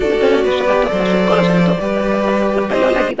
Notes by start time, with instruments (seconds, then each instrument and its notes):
0.00 cello D4, viola F#4, violin A4 D5
0.22 cello C#4
0.44 cello B3, violin B4
0.66 viola G4
0.86 cello F#3, viola A4, violin C5
1.31 cello F3
1.79 cello G3, viola G4, violin B4
2.69 cello C4, violin C5 D#5
2.93 cello D4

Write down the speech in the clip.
מדברת בשבתות, מה שכל השבתות, לא להגיד